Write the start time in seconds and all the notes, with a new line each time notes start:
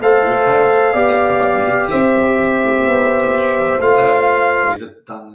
0.00 A3 A4 C5 F5
0.92 B3 G4 D5
1.90 C4 C5 E5
2.86 B3
3.79 A3 F4 F5